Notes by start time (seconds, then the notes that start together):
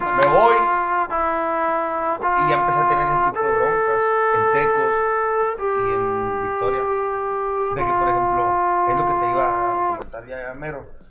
0.00 F4
1.09 E4
2.22 F4
3.35 A4
5.58 G4
7.78 F4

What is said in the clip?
Pacto. Me voy y ya empecé a tener ese tipo de broncas en Tecos y en Victoria. De que, por ejemplo, es lo que te iba a comentar ya, mero.